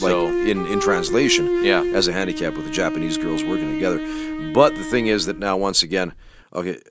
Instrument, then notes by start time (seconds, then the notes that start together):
viola
0.00 F4
0.55 G4
1.05 F4
2.18 D#4